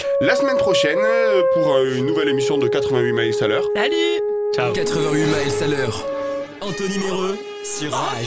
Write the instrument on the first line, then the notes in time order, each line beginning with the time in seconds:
horn
0.00 C#5
0.91 C5
1.85 G#4
5.99 C#5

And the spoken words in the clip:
la semaine prochaine euh, pour euh, une nouvelle émission de 88 miles à l'heure. Salut Ciao. 88 miles à l'heure. Anthony Méreux sur Rage.